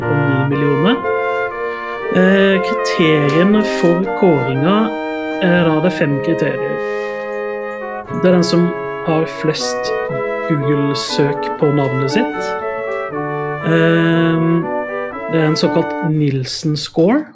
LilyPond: <<
  \new Staff \with { instrumentName = "trumpet" } { \time 4/4 \tempo 4 = 119 ais'4 d''4 f''4 d''4~ | d''8 dis''8 f''8 dis''8 d''4 dis''4 | f''4 g''2. | dis''1 |
cis''2. dis''4 | e''4 cis''4 b'8 a'8 e''4 | fis''4 e''4 d''2 | cis''4 d''4 e''4 fis''4 | }
  \new Staff \with { instrumentName = "horn" } { \time 4/4 f'4 ais'4 c''4 ais'4~ | ais'4 c''4 g'2 | ais'1 | c''1 |
gis'2~ gis'8 ais'8 b'4~ | b'4 a'4 gis'4 a'4~ | a'8 d''8 cis''4 a'4 b'4 | fis'4. b'8 a'2 | }
  \new Staff \with { instrumentName = "trombone" } { \time 4/4 d'4 f'2. | g'4 f'2 dis'4 | d'4 dis'2.~ | dis'4 gis'2~ gis'8 fis'8 |
e'2. fis'4 | e'2 d'4 e'4 | d'8 a'4 g'8 fis'4 e'4~ | e'4 d'8 g'8 e'4 d'4 | }
  \new Staff \with { instrumentName = "tuba" } { \time 4/4 ais,4 ais4 a4 ais4 | a8 g8 a4 b4 c'4 | ais4 dis'2 dis4 | gis1 |
cis2 cis'4 b8 a8 | gis4 a4 b4 cis'4 | d'8 fis8 a4 d4 gis4 | ais4 b4 cis'4 d'4 | }
>>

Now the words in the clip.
og 9 millioner. Kriteriene for kåringa er da det fem kriterier. Det er den som har flest Google-søk på navnet sitt. Eh, det er en såkalt Nielsen-score,